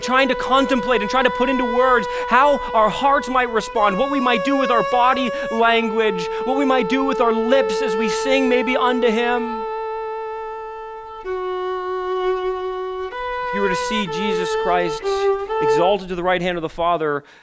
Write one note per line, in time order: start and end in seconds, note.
0.00 3.75 B4
3.75 5.62 C#5
5.64 11.24 A4
11.24 13.11 F#4
13.11 14.05 B4
14.05 14.99 A4
15.03 15.47 G4
15.47 15.94 A4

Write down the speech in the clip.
trying to contemplate and trying to put into words how our hearts might respond, what we might do with our body language, what we might do with our lips as we sing maybe unto Him. If you were to see Jesus Christ exalted to the right hand of the Father,